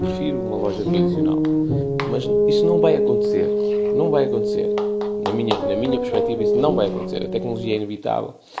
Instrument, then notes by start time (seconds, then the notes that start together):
tuba
0.00 F#3
0.84 F3
1.12 D#3
1.69 C#3
2.22 G#3
5.58 C#4
5.85 B3
6.11 A#3
6.37 G#3
6.67 F#3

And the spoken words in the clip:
prefiro uma loja tradicional. Mas isso não vai acontecer. Não vai acontecer. Na minha, na minha perspectiva, isso não vai acontecer. A tecnologia é inevitável.